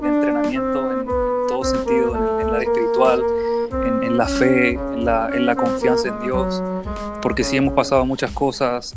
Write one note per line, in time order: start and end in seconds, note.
0.00 0.53 D4
0.54 1.05 C4
1.05 1.57 B3
1.60 1.85 C4
1.85 2.11 A#3
2.11 2.63 A3
2.63 3.68 A#3
3.70 4.21 C4
4.21 4.73 C#4
4.73 5.25 C#3
5.27 5.53 C#4
5.56 5.80 C4
5.80 6.04 A#3
6.04 6.30 G#3
6.32 6.84 F#3
6.84 7.37 G#3
7.38 7.91 C#3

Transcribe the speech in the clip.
de entrenamiento en, en, todo sentido, en el, en área espiritual, en, en, la fe, la, en la confianza en Dios, porque sí hemos pasado muchas cosas